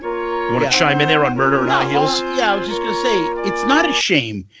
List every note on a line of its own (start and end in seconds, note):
0.00 0.69 A#3
0.00 0.67 F4
0.00 0.67 C#5
0.00 0.67 A#5
0.67 1.32 C4
0.67 1.33 D#4
0.67 1.35 C5
0.67 1.34 F#5
1.32 1.98 C#4
1.32 4.00 F4
1.32 2.00 A#4
1.32 2.67 G#5
2.00 2.68 C4
2.00 2.67 C5
2.67 4.01 A#3
2.67 3.35 C#5
2.67 3.34 A#5
3.36 4.01 D5
3.36 4.01 G#5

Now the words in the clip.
You want to Yeah. chime in there on murder in No, high heels? uh, yeah, I was just gonna say it's not a shame.